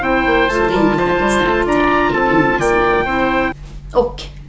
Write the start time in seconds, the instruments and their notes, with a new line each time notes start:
0.00 bassoon C4, clarinet E4, oboe C5, trumpet G5
0.26 bassoon A#3
0.48 bassoon A3, clarinet F4, trumpet A5
0.71 bassoon G3, oboe A#4
0.96 bassoon F3, oboe C5
1.19 bassoon G3
1.43 bassoon A3
1.65 bassoon D4, oboe D5, trumpet A#5
2.11 bassoon C4, oboe A4, trumpet A5
2.58 bassoon A#3, oboe D5, trumpet G5
3.04 bassoon C4, clarinet E4, oboe C5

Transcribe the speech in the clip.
så det är ju väldigt starkt eh, inom SNU. Och